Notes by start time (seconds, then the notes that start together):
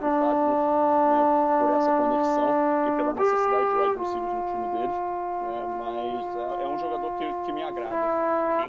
0.00 D4
3.18 G4
3.96 F4
7.89 E4